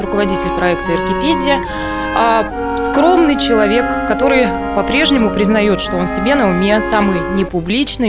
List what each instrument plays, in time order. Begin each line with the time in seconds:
0.00 bassoon C#3, clarinet F4, oboe C#5, flute G#5
0.83 bassoon F#3, clarinet F#4, flute A#5
1.25 clarinet F4
1.66 bassoon G#3, clarinet D#4, oboe C5, flute G#5
2.49 bassoon A#3, clarinet C#4, oboe A#4, flute F#5
2.91 bassoon C4
3.33 bassoon C#4, oboe G#4, flute F5
3.75 bassoon C4
4.17 bassoon A#3, oboe A#4
4.58 bassoon G#3
4.98 bassoon F#3, flute D#5
5.83 bassoon G#3, clarinet C4, oboe G#4
6.65 bassoon C#3, clarinet F4, flute C#5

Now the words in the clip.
руководитель проекта «Иркипедия», а, скромный человек, который по-прежнему признает, что он себе на уме, самый непубличный